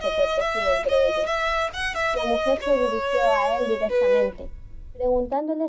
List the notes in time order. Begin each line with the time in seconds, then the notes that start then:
0.00 D#5
0.41 E5
0.88 D#5
1.26 E5
1.73 F#5
1.94 E5
2.15 D#5
2.60 C#5
3.89 B4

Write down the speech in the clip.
de cortesía entre ellos. La mujer se dirigió a él directamente, preguntándole